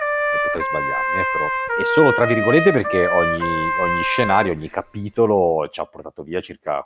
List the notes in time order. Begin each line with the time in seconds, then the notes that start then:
0.00 D5
0.59 C5
1.68 A#4
2.21 D#5
2.83 D5
3.40 C5